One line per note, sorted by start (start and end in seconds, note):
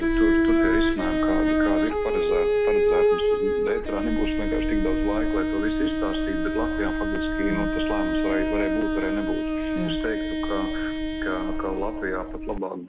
0.00 0.97 E4
0.97 1.89 D#4
1.89 3.83 G#4
3.84 12.55 D#4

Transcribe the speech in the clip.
tur, tur tie risinājumi, kādi, kādi ir paredzēti, paredzēti mums tur ētrā, nebūs vienkārši tik daudz laika, lai to visu izstāstītu, bet Latvijā faktiski nu, mm. nu, tas lēmums varēja, varēja būt, varēja nebūt. Jā. Es teiktu, ka, ka, ka Latvijā pat labāk